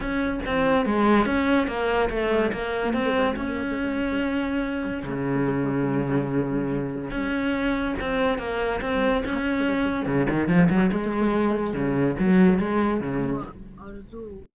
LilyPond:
\new Staff \with { instrumentName = "cello" } { \time 4/4 \tempo 4 = 143 cis'4 c'4 gis4 cis'4 | ais4 a4 ais4 c'4 | cis'1 | cis1~ |
cis4 cis'2 c'4 | ais4 c'4 cis'2 | cis8 dis8 f8 fis8 gis2 | cis4 fis4 gis4 cis4 | }